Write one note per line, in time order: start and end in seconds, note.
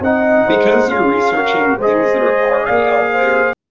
0.00 0.44 C4
0.00 0.90 D#4
0.00 0.47 D#5
0.00 0.89 F#5
0.47 0.87 G#3
0.47 0.91 C5
0.87 1.75 C#4
0.87 1.34 F4
0.87 1.35 G#4
0.87 1.77 F5
1.35 1.79 F#4
1.35 1.77 A#4
1.77 2.66 G#3
1.77 3.53 G#4
1.77 2.65 C5
1.77 2.65 D#5
2.65 3.53 A#3
2.65 3.09 D5
2.65 3.53 F5
3.12 3.53 C5